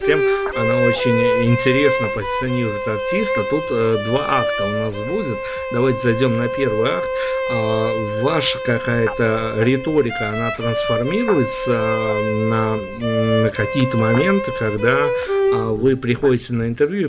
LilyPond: \new Staff \with { instrumentName = "violin" } { \time 4/4 \tempo 4 = 122 g'4 c''4 b'4 c''4~ | c''8 b'8 c''2. | d''2 c''2~ | c''1~ |
c''1~ | c''8 f''8 e''8 d''4 c''4.~ | c''2~ c''8 d''4 c''8~ | c''2 b'4 g'4 | }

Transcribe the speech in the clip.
тем она очень интересно позиционирует артиста. Тут э, два акта у нас будет. Давайте зайдем на первый акт. А, ваша какая-то риторика, она трансформируется на, на какие-то моменты, когда а, вы приходите на интервью